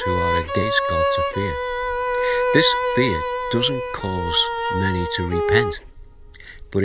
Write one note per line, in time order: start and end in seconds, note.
0.00 0.44 B4
0.47 1.33 C#5
1.33 3.97 B4
3.99 5.29 A#4
5.29 5.74 G#4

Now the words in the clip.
who are against God to fear. This fear doesn't cause many to repent, but